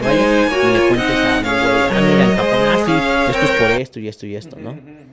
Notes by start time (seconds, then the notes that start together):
0.00 G#3 D#4 C5 G#5
0.46 A#3 F#4 C#5
0.74 F4
0.93 C4 D#4 D#5 F#5
1.43 C#4 G#4 C#5 F5
1.89 F#3 A#4 D#5
2.36 G#3 G#4 C5
2.85 C#4 C#5 F5
3.32 C4 A#4 G5
3.58 A#3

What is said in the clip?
vayas y le cuentes a un güey, ah, mira, en Japón, ah, sí, esto es por esto y esto y esto, ¿no?